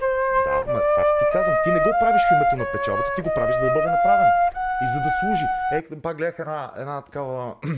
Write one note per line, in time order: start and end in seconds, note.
0.00 0.65 C5
0.66 1.30 D5
1.30 1.91 D#5
1.91 2.55 F5
2.57 3.21 C#5
3.23 3.86 D#5
3.86 4.50 F5
4.53 5.80 F#5